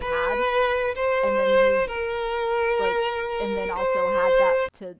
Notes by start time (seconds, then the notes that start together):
0.01 B4
0.95 C5
1.87 A#4
3.77 C5